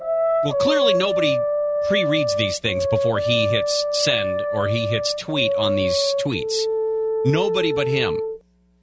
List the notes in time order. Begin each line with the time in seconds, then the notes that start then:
0.00 E5
0.50 C#5
1.03 D5
2.63 C#5
3.14 D5
5.25 C#5
6.31 A4